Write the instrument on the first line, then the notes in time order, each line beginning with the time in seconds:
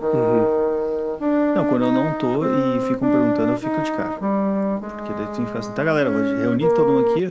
bassoon
0.00 D#3
1.19 D4
1.79 D#4
2.39 C4
3.00 D4
3.61 D#4
4.20 G3
4.80 G#3
5.99 C#4
6.60 A#3